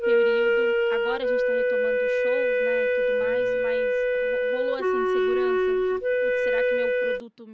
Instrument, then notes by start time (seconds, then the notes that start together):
clarinet
0.00 A#4
1.19 B4
4.79 F#4
6.01 B4